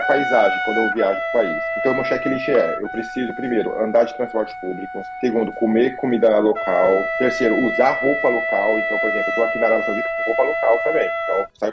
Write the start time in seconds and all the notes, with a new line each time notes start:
0.00 F#5
0.98 E5
2.83 F#5
6.55 E5